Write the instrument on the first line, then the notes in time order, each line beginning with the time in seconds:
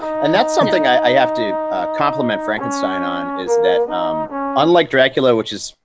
trombone
0.00 D#4
2.59 C#4
3.45 A#3
3.87 D#4
4.29 C#4